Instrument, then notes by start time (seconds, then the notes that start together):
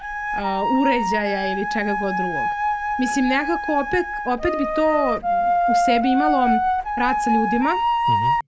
flute
0.00 G#5
0.42 A#5
1.20 G#5
4.38 D#5
5.22 F5
6.01 F#5
6.84 G#5
7.61 A#5